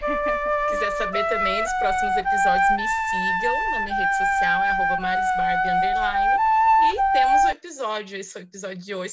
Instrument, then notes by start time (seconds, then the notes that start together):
flute
0.01 D5
1.12 E5
1.66 F#5
2.24 G5
2.77 A5
3.89 G5
5.00 F#5
6.12 G5
6.37 A5
6.96 G5